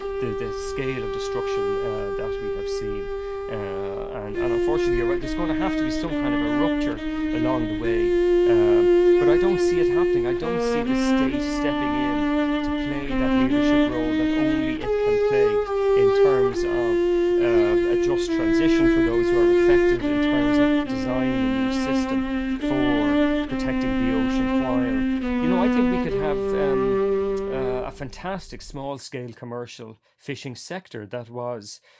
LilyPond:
\new Staff \with { instrumentName = "viola" } { \time 4/4 \tempo 4 = 69 g'1~ | g'4 f'4 dis'4 d'4 | dis'4 f'2. | ais8 c'8 d'2 c'8 d'8 |
dis'4 gis'4 g'4 f'4~ | f'4 e'4 f'4 d'4 | c'2 d'4 c'4~ | c'4 b4 g2 | }